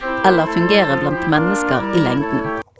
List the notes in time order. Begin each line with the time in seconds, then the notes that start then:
0.00 C4 E4 G4 C5
0.21 A#3
0.44 A3 A4
0.65 G3
0.87 F3 F4
1.09 E4 G4
1.29 A#3 D4 F4 D5
1.76 G3 E4 A#4
2.17 A3 A4 C#5
2.43 G4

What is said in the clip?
eller fungere blant mennesker i lengden.